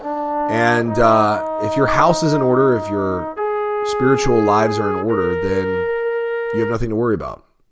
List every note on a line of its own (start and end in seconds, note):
0.00 0.85 D4
0.85 3.36 D#4
3.36 5.05 G#4
5.09 6.76 A#4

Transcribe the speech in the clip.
And uh, if your house is in order, if your spiritual lives are in order, then you have nothing to worry about.